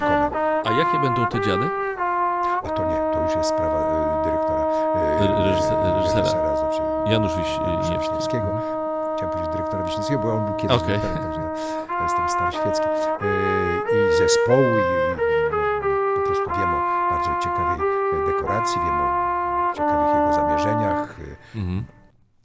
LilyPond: \new Staff \with { instrumentName = "trombone" } { \time 4/4 \tempo 4 = 91 d'8 dis'8 f'4 g'4 f'4 | dis'1~ | dis'1~ | dis'1~ |
dis'2 f'4 dis'4 | gis'4 ais'4 c''4 ais'8 gis'8 | g'4 f'2 g'4 | f'2 d'2 | }